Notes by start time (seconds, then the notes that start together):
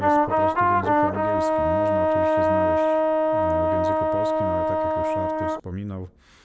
0.00 D4
0.30 D#4
0.55 F4
0.85 D4
1.14 D#4